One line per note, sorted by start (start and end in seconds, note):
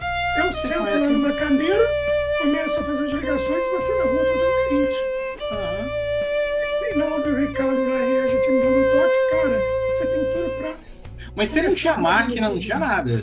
0.00 0.53 F5
0.53 1.07 D#5
1.08 3.22 D5
3.22 5.37 C5
5.39 7.53 D5
7.53 10.75 C5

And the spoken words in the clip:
eu Você sento conhece- lá numa cadeira, começo a fazer as ligações e você na rua fazendo cliente. Aham. Reinaldo e o Ricardo da RA já tinham me dado um toque, cara, você tem tudo para Mas você não tinha máquina, não tinha nada.